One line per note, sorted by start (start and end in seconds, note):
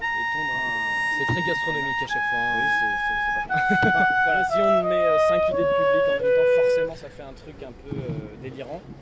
0.00 2.07 A#5
2.08 3.46 G#5
3.48 4.50 F#5
4.50 4.82 E5
4.82 5.51 D#5
5.51 6.20 C#5
6.20 6.89 B4